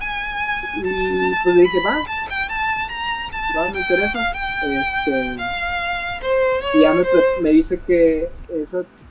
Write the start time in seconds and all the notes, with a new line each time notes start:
0.00 G#5
0.84 A5
1.64 B5
2.07 A5
2.29 G5
2.49 A5
2.88 A#5
3.32 A5
3.74 G5
4.14 F5
4.33 G5
5.38 F5
6.21 C5
6.61 C#5
7.03 C5